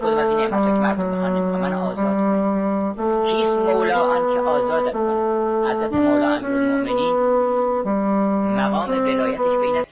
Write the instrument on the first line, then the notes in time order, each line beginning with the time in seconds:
bassoon
0.00 A3
0.50 G3
0.96 F#3
1.95 G3
2.97 A3
3.92 B3
4.92 A3
5.90 D4
6.41 C#4
6.85 B3
7.84 G3
8.86 C4
9.36 B3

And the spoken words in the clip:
کدوم از این نعمت که مردم می‌خوان نمی‌خوام من آزاد کنه. کیست مولا آن که آزادت کنه؟ حضرت مولا امیرالمؤمنین مقام ولایتش به این است